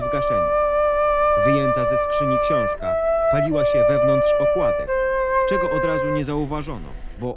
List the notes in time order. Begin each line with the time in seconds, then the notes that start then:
0.00 D5
2.79 E5
3.50 D5
4.87 C5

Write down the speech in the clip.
w gaszeniu. Wyjęta ze skrzyni książka paliła się wewnątrz okładek, czego od razu nie zauważono, bo